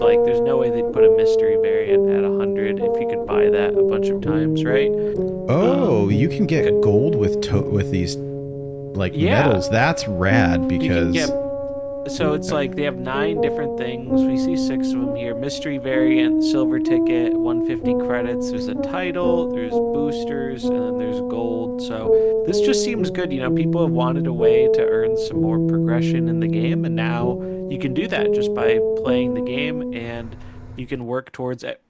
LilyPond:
\new Staff \with { instrumentName = "tuba" } { \time 4/4 \tempo 4 = 64 ais4 a4 g4 ais8 gis8 | g8 dis8 gis8 fis8 f8 cis8 gis4 | cis2 cis'4 c'4 | cis'4 fis4 gis16 ais8. c'4 |
cis'4 dis'4 e'4 b4 | cis'8 b8 ais4 b4. a8 | gis8 fis8 e4 a4 e4~ | e4 fis4 gis8 a8 b4 | }